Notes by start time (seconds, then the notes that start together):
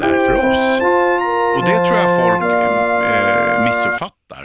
0.00 E4 G4 C5 G5
0.39 C4 E4
0.80 F4 A5
1.19 A#4 A#5
1.59 F3 C5 A5
2.39 A#3 D5 F5